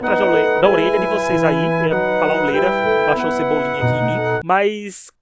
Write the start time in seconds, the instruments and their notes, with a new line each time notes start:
0.00 tuba B3, trombone D#4, horn B4, trumpet F#5
0.30 tuba A3
0.63 tuba G#3, trombone E4, trumpet G#5
0.96 tuba F#3
1.29 tuba E3
1.90 tuba F#3, trombone D#4, trumpet F#5
2.52 tuba G3, trombone E4, trumpet G5
2.83 tuba A3
3.15 tuba B3, trumpet F#5
3.79 tuba B2, trombone D#4
4.14 horn A4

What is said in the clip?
atrás da orelha de vocês aí. Eu ia falar o Leira, baixou cebolinha aqui em mim. Mas